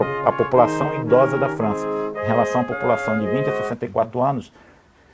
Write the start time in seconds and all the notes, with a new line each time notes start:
0.00 C#3 F4 G#4 D#5
0.29 C#5
0.53 D#3 D#4 C5
1.06 C#4 G4 A#4
1.59 G#3 C4 D#4 G#4
2.13 G#4 C5 D#5
2.68 C#4 C#5 F5
3.18 G#3 C5
3.24 D#5
3.46 F#4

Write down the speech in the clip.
a, população idosa da França. Em relação à população de 20 a 64 anos,